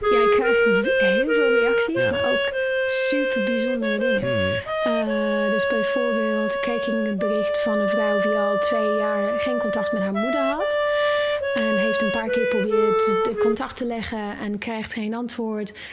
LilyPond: \new Staff \with { instrumentName = "clarinet" } { \time 4/4 \tempo 4 = 142 gis'4 ais'4 c''4 ais'4~ | ais'8 c''8 cis''4 c''2~ | c''4 cis''8 c''8 cis''4 dis''4 | cis''1~ |
cis''4 d''2.~ | d''1 | e''4 d''2 cis''4~ | cis''4 b'4 a'4. gis'8 | }